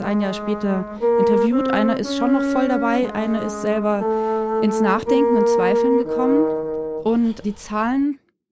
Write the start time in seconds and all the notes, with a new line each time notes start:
0.00 G#3
1.00 A#3
1.50 C4
2.02 C#4
3.01 G#3
3.98 A3
5.05 A#3
6.04 D#3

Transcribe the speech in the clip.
ein Jahr später interviewt. Einer ist schon noch voll dabei, eine ist selber ins Nachdenken und Zweifeln gekommen. Und die Zahlen,